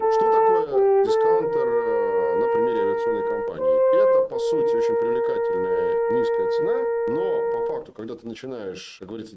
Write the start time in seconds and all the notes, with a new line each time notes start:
0.00 A4
0.71 G4
1.06 A4
1.41 A#4
3.57 C5
4.31 A#4